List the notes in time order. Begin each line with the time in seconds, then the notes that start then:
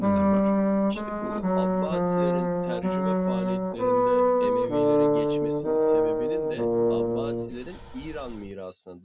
0.00 G3
0.94 G#3
1.42 F#3
1.89 F3
2.81 F#3
3.77 B3
4.68 D3
5.62 D#3
6.55 A#2